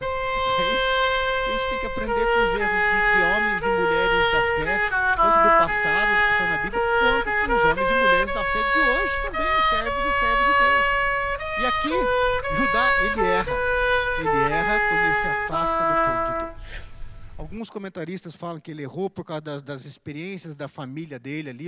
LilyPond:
\new Staff \with { instrumentName = "oboe" } { \time 4/4 \tempo 4 = 116 c''1 | ais'4 gis'2 ais'4~ | ais'4 gis'8 fis'8 e'4 gis'4~ | gis'4 ais'4 gis'8 ais'8 c''4 |
cis''2 dis''4 cis''4~ | cis''2 dis''4 b'4 | cis''4. a'8 b'4. a'8 | gis'2 e'2 | }